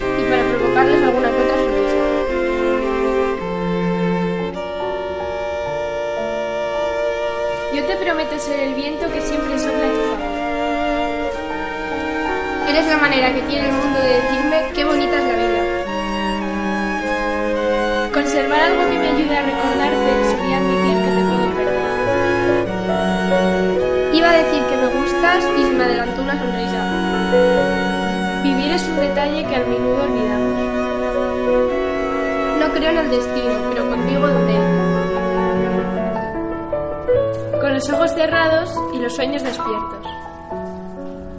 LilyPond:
<<
  \new Staff \with { instrumentName = "violin" } { \time 4/4 \tempo 4 = 53 c''1 | d''1 | dis''4 f''4 g''2 | gis''4 f''4 ais''8 gis''4 fis''8 |
f''4 fis''4 ais''4 gis''4 | fis''4 gis''2 fis''4~ | fis''2 dis''2 | e''4 dis''4 cis''2 | }
  \new Staff \with { instrumentName = "violin" } { \time 4/4 g'8 gis'8 g'4 f'8 g'8 a'4 | ais'1~ | ais'8 a'8 ais'2. | c''4 cis''2 c''4 |
gis'4 ais'8 b'8 cis''8 ais'8 b'4 | ais'4 dis''4 cis''8. gis'16 ais'4~ | ais'2 fis'2~ | fis'2 gis'4 fis'4 | }
  \new Staff \with { instrumentName = "viola" } { \time 4/4 dis'8 f'8 dis'8 d'8 c'4 f'4~ | f'1 | dis'4 d'4 dis'2~ | dis'4 f'4 dis'2 |
cis'2 fis'4. f'8 | fis'2 f'4 cis'4~ | cis'2 b2 | cis'4 b2 ais4 | }
  \new Staff \with { instrumentName = "cello" } { \time 4/4 c4 c'8 ais8 a4 f4 | ais1 | c'4 ais4 dis'4 cis'4 | c'4 ais4 g4 gis4 |
cis'8 b8 ais8 gis8 fis4 b8 cis'8 | fis4 b4 cis'4 fis4~ | fis2 b,4 b4 | ais4 b4 f4 fis4 | }
>>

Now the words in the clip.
Y para provocarles alguna que otra sonrisa. Yo te prometo ser el viento que siempre sopla a tu favor. Eres la manera que tiene el mundo de decirme qué bonita es la vida. Conservar algo que me ayude a recordarte sería admitir que te puedo perder. Iba a decir que me gustas y se me adelantó una sonrisa. Vivir es un detalle que al menudo olvidamos. No creo en el destino, pero contigo dudé. con los ojos cerrados y los sueños despiertos.